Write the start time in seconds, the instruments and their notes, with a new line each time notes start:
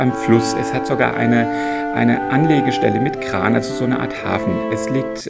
0.00 double bass C#4, clarinet E4, horn A4, flute G5
1.07 clarinet D4, double bass D4, flute F5
2.11 double bass B3, horn G4, flute G5
3.11 clarinet C4, double bass C4, flute E5
3.65 clarinet D4
4.19 double bass A3, clarinet E4, horn C5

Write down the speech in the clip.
am Fluss. Es hat sogar eine, eine Anlegestelle mit Kran, also so eine Art Hafen. Es liegt